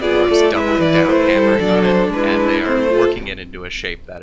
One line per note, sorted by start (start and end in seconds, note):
0.00 0.26 B3
0.00 0.53 F4
0.00 0.28 G#4
0.00 0.53 D5
0.29 0.56 A3
0.29 0.54 A4
0.53 0.78 G#3
0.53 1.58 E4
0.53 1.33 B4
0.53 0.80 E5
0.78 1.05 E3
0.78 1.07 D5
1.07 1.33 A3
1.07 1.59 C5
1.33 1.59 G3
1.33 2.13 A4
1.58 2.08 F#3
1.58 2.63 D4
1.58 1.82 D5
1.82 2.08 C5
2.08 2.61 G#3
2.08 2.63 B4
2.14 2.91 E4
2.63 3.17 A3
2.63 2.89 C4
2.63 3.16 C5
2.89 3.16 F4
2.89 3.18 A4